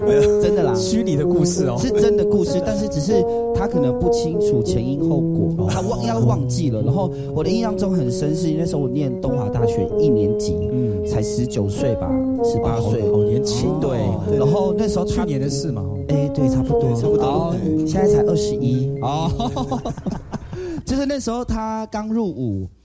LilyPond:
\new Staff \with { instrumentName = "tuba" } { \time 4/4 \tempo 4 = 97 gis4 fis4 f8 fis8 gis4 | cis'4 ais4 b8 ais8 gis8 fis8 | e4 fis4 b,4 cis4 | fis2. b8 ais8 |
gis2. cis'8 c'8 | ais4 gis4 fis4 gis4~ | gis4 cis4 cis'8 c'8 ais8 gis8 | fis8 dis8 gis4 cis2 | }